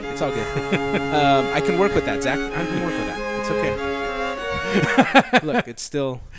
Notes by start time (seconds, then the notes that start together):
0.00 C#3 C#4 G#4 F5
1.89 C#4
2.21 F#5
2.50 C4 D#4 G#5
3.11 G#3 G#4 C5
3.74 C#4 C#5 F5
4.06 C4
4.36 A#3 A#4 F#5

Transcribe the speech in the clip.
It's all good. um, I can work with that, Zach. I can work with that. It's okay. Look, it's still,